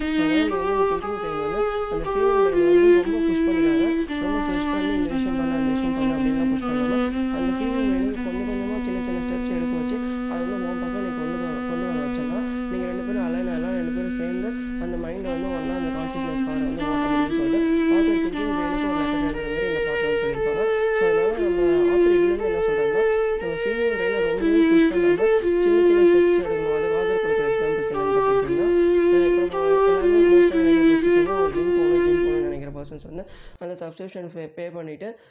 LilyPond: \new Staff \with { instrumentName = "viola" } { \time 4/4 \tempo 4 = 59 dis'8 g'8 gis'4 g'8 f'8 e'4 | d'4 c'4. b8 c'4 | b1~ | b2. c'4~ |
c'8 d'8 e'4 d'4 ais'4 | a'4 f'4 a'4 ais'4 | e'8 f'16 a'16 f'4 a'4. g'8 | f'4 g'8 f'8 e'8 f'16 g'16 f'4 | }